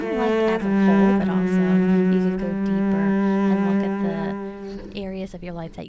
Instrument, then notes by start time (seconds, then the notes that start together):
cello
0.00 A3
0.61 G3
1.21 F#3
2.38 G3